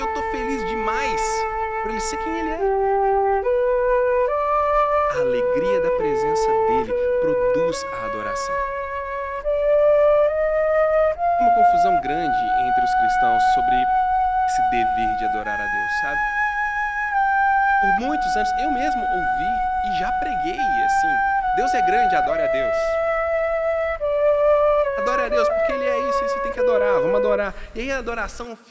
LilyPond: \new Staff \with { instrumentName = "flute" } { \time 4/4 \tempo 4 = 70 a'2. g'4 | b'4 d''4 b'4 a'4 | b'4 cis''2 d''4 | dis''4 f''4 fis''2~ |
fis''2 gis''2 | g''4 fis''2. | g''4 fis''4 e''2 | d''4 cis''8 d''16 e''16 cis''4 b'4 | }